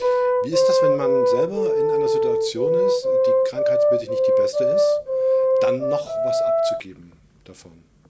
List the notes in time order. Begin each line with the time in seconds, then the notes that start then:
0.00 B4
0.52 C5
0.99 B4
1.53 A4
2.56 B4
3.02 C5
3.54 D5
4.07 C5
4.52 D5
5.06 C5
5.80 D5
6.06 E5